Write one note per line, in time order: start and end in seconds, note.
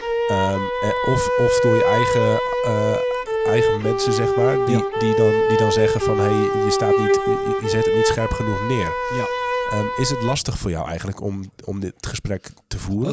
0.00 0.53 A#4
0.53 3.25 B4
3.25 3.79 A4
3.82 4.91 G4
4.91 6.00 A4
6.00 7.63 G4
7.63 8.17 A4
8.18 10.36 B4